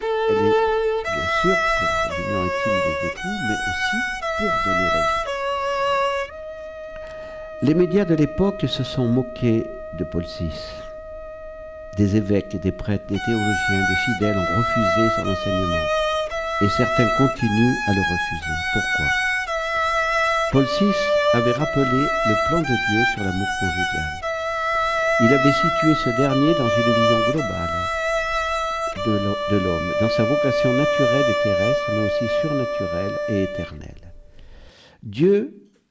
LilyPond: \new Staff \with { instrumentName = "violin" } { \time 4/4 \tempo 4 = 57 a'4 e''4 cis''4 fis''4 | e''4 cis''4 dis''2~ | dis''1~ | dis''8 fis''4 e''4 dis''4 e''8~ |
e''8 gis''4 fis''4 e''4 d''8~ | d''8 e''4 g''8 fis''4 e''4~ | e''4 d''4 e''4. d''8~ | d''1 | }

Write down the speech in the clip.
elle est bien sûr pour l'union intime des époux, mais aussi pour donner la vie. Les médias de l'époque se sont moqués de Paul VI. Des évêques, des prêtres, des théologiens, des fidèles ont refusé son enseignement. Et certains continuent à le refuser. Pourquoi? Paul VI avait rappelé le plan de Dieu sur l'amour conjugal. Il avait situé ce dernier dans une vision globale de l'homme, dans sa vocation naturelle et terrestre, mais aussi surnaturelle et éternelle. Dieu,